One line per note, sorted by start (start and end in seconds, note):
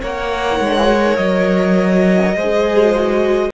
0.00 0.59 A#3
0.00 2.37 A#4
0.00 2.35 C#5
0.00 1.16 F#5
0.59 1.17 G#3
1.16 2.35 F#3
1.16 3.50 D#5
2.35 3.50 G#3
2.35 2.95 G#4
2.35 3.50 C5
2.95 3.50 F#4